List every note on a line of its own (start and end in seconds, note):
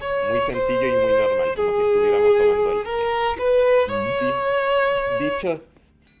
0.00 0.52 C#5
0.53 1.56 C5
1.56 2.85 G#4
2.85 3.37 A#4
3.38 3.88 B4
3.88 5.43 C#5